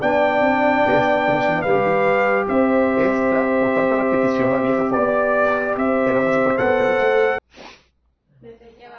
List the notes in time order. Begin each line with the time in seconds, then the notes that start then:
0.00 B3 D4 D5 G5
0.40 C4
0.85 B3
1.61 G3 G4 B4 F5
2.48 C4 C5 E5
4.92 B3 D5
5.76 C4 C5 E5
6.57 B3 A4 F#5
6.98 A3